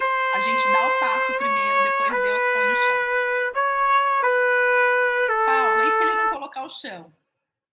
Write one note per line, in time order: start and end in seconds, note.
0.00 1.39 C5
1.39 2.10 C#5
2.11 3.52 B4
3.54 4.23 C#5
4.23 5.28 B4
5.28 6.34 A4